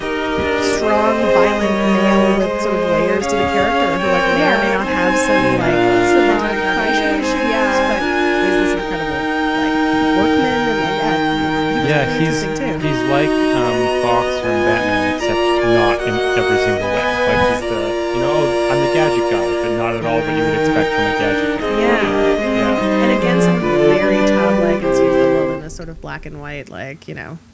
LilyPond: <<
  \new Staff \with { instrumentName = "violin" } { \time 4/4 \tempo 4 = 75 dis''1 | f''4 g''4 gis''4 f''4 | g''4 gis''2 g''4~ | g''1 |
ais''2 gis''4 ais''8 gis''8 | fis''4 gis''4 ais''2~ | ais''4 g''2 dis''4~ | dis''4 d''2 c''4 | }
  \new Staff \with { instrumentName = "violin" } { \time 4/4 ais'4 c''4 cis''4 c''4 | cis''2 c''4 ais'4~ | ais'4 c''4 ais'2~ | ais'1 |
dis''2. d''4 | dis''2 d''2~ | d''4 ais'2 gis'8 g'8 | c''4. b'16 a'16 b'4 g'4 | }
  \new Staff \with { instrumentName = "viola" } { \time 4/4 g'4. gis'8 ais'4 gis'4~ | gis'4 ais'4 dis'4 f'4 | dis'2 f'4 dis'4~ | dis'1 |
fis'2 f'8 dis'8 f'4 | fis'4 b'4 f'2~ | f'4 dis'2~ dis'8 d'8 | c'8 dis'8 gis'8 f'8 d'8 g'16 f'16 e'4 | }
  \new Staff \with { instrumentName = "cello" } { \time 4/4 dis'8 d'8 c'4 g4 gis4 | cis'4 c'8 ais8 c'4 d'4 | dis'4 c'4 d'4 dis'4~ | dis'4 dis2. |
dis'4 b2 ais4~ | ais4 b4 ais2~ | ais4 dis4 dis'8 d'8 c'8 ais8 | gis8 g8 f8 d8 g4 c4 | }
>>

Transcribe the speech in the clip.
strong violent male with sort of layers to the character who like may Yeah. or may not have some Yeah. like Savant mental retardation kind of, issues yeah. but is this incredible like workman and like yeah it's, he was yeah, really he's interesting too he's like um, Fox from Batman, except not in every single way. Like he's the you know oh I'm the gadget guy, but not at all what you would expect from a gadget guy. yeah yeah. and again someone who's very childlike and sees the world in this sort of black and white like you know